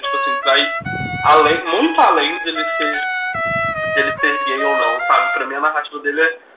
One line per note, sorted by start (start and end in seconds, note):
0.02 0.41 C#5
0.41 0.83 E5
0.84 1.64 F#5
1.64 2.47 G#5
2.54 2.93 E5
2.93 3.34 F#5
3.34 3.74 E5
3.74 4.16 D#5
4.17 4.57 C#5
4.57 4.98 D#5
4.98 5.40 F5